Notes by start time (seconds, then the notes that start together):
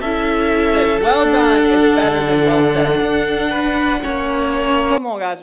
0.00 C#4 E4 A4 E5
1.01 D4 F#5
2.02 D3
3.00 D4
3.50 B4
4.02 A#3 C#4 C#5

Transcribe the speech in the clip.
Says, "Well done is better than well said." Come on, guys.